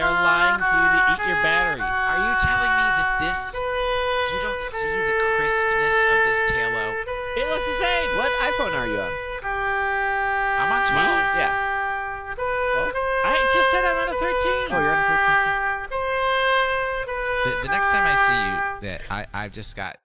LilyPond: \new Staff \with { instrumentName = "oboe" } { \time 4/4 \tempo 4 = 102 f'4 fis'4 gis'4 fis'4~ | fis'2 b'2 | a'1 | b'1 |
g'1~ | g'4 b'4 c''2 | b'4 g'2 c''4~ | c''4 b'4 g'2 | }